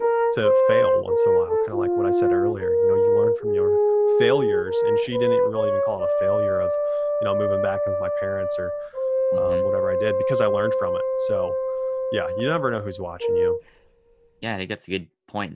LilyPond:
\new Staff \with { instrumentName = "horn" } { \time 4/4 \tempo 4 = 141 ais'4 c''4. ais'4 a'8 | f'2 ais'2 | gis'2. ais'4 | b'4 cis''4 d''2~ |
d''1~ | d''4 c''2.~ | c''1~ | c''2. ais'4 | }